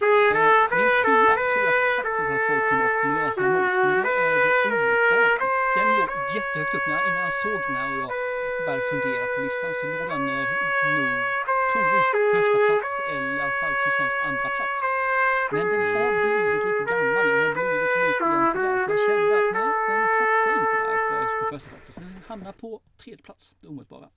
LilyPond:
\new Staff \with { instrumentName = "trumpet" } { \time 4/4 \tempo 4 = 89 gis'8 a'8 b'8 a'8 b'4 a'4~ | a'4 fis'4 b'4 ais'4 | c''4 cis''2. | b'2. cis''4~ |
cis''4 c''4 gis'4 cis''4~ | cis''2 c''4 gis'4~ | gis'4 ais'4 b'4 e'8 fis'8 | gis'4 a'2. | }